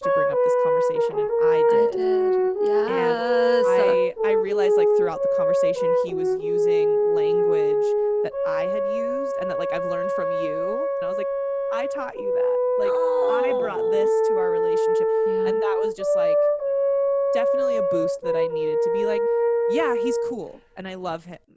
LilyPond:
\new Staff \with { instrumentName = "horn" } { \time 4/4 \tempo 4 = 94 cis''8 b'4 ais'16 gis'16 ais'4 fis'4 | gis'8 ais'8 b'4. a'8 gis'4 | cis''4 b'8 fis'8 gis'2~ | gis'4 cis''2.~ |
cis''2. b'4~ | b'4. a'2~ a'8~ | a'4 d''4 cis''2~ | cis''8 b'8 ais'2. | }